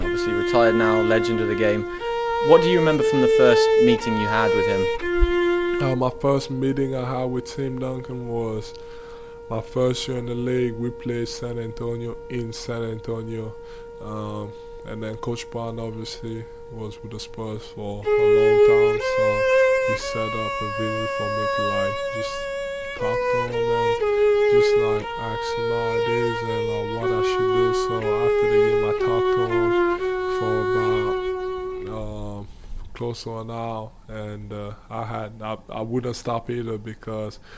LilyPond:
\new Staff \with { instrumentName = "violin" } { \time 4/4 \tempo 4 = 60 f'2 ais'4 a'4 | ais'4 f'4 ais'2~ | ais'1~ | ais'1~ |
ais'2 gis'4 c''4 | cis''2. b'8 ais'8 | gis'4 ais'2 fis'4 | gis'4 fis'8 f'8 fis'2 | }